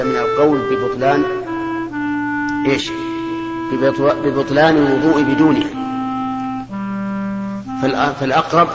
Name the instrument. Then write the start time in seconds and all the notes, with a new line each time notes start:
clarinet
0.01 A4
0.49 G4
0.97 F#4
1.43 E4
1.89 D4
2.83 E4
4.77 D4
5.71 C4
6.68 G3
7.65 C4